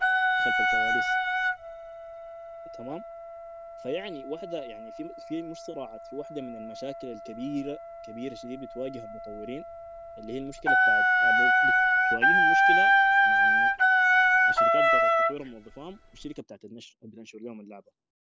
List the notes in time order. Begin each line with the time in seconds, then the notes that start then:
0.00 F#5
1.55 E5
10.65 F#5
12.21 G5
13.78 F#5
14.56 E5